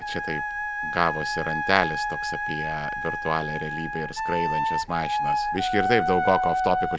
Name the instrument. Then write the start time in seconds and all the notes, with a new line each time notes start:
flute
0.00 G#5
4.14 A5
4.88 G#5
5.57 F#5